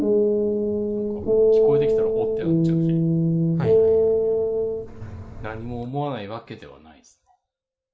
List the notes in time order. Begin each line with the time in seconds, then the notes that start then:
0.00 G#3
1.25 A3
2.42 E3
3.62 A3